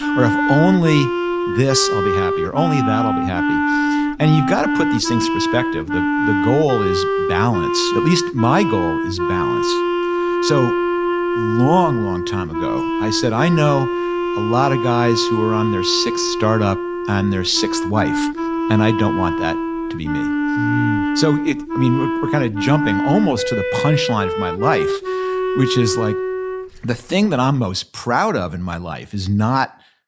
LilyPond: \new Staff \with { instrumentName = "clarinet" } { \time 4/4 \tempo 4 = 72 d'4 f'4 g'4 c'4 | d'4 c'8 d'8 e'4 d'4 | g'4 f'4 e'4 f'4~ | f'2. e'4 |
f'1~ | f'4 e'8 d'8 e'2 | d'2 e'4 d'4 | b'4 a'8 g'8 fis'2 | }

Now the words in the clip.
Or if only this, I'll be happy. Or only that, I'll be happy. And you've got to put these things in perspective. The, the goal is balance. At least my goal is balance. So long, long time ago, I said, I know a lot of guys who are on their sixth startup and their sixth wife, and I don't want that to be me. Mm. So it, I mean, we're, we're kind of jumping almost to the punchline of my life which is like the thing that I'm most proud of in my life is not